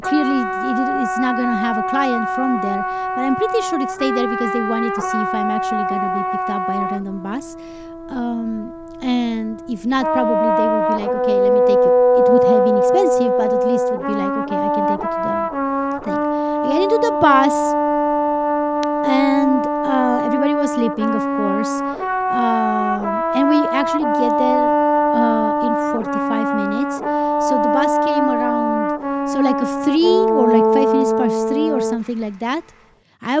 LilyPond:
\new Staff \with { instrumentName = "trombone" } { \time 4/4 \tempo 4 = 60 fis'1 | g'4 fis'2 e'4~ | e'2 dis'4 b4~ | b2 cis'8 d'8 e'8 cis'8 |
d'1~ | d'4 cis'4 fis'4 e'4 | d'2 cis'4 d'4~ | d'4 cis'4 a2 | }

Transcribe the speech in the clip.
clearly it, it's not going to have a client from there. But I'm pretty sure it stayed there because they wanted to see if I'm actually going to be picked up by a random bus. Um, and if not, probably they would be like, okay, let me take you. It would have been expensive, but at least would be like, okay, I can take you to the thing. I get into the bus, and uh, everybody was sleeping, of course. Um, and we actually get there uh, in 45 minutes. So the bus came around so like a three or like five minutes past three or something like that. I